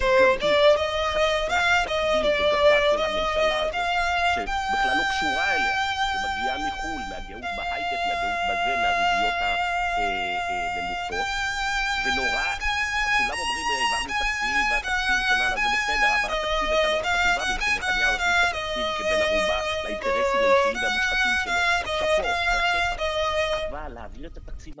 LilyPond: \new Staff \with { instrumentName = "violin" } { \time 4/4 \tempo 4 = 81 c''8 d''8 dis''4 f''8 dis''8 d''4 | dis''4 f''4 g''2~ | g''2 f''2~ | f''2. g''4~ |
g''4 gis''4 ais''4 gis''4 | fis''4 gis''4 dis''4 f''8 fis''16 gis''16 | fis''8 f''8 dis''2 cis''4 | fis''4 f''8 dis''8 f''4 dis''4 | }